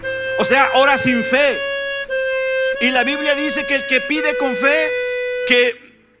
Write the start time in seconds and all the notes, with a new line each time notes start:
0.02 C5
1.37 C#5
2.08 C5
2.75 C#5
4.15 B4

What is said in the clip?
O sea, ora sin fe. Y la Biblia dice que el que pide con fe que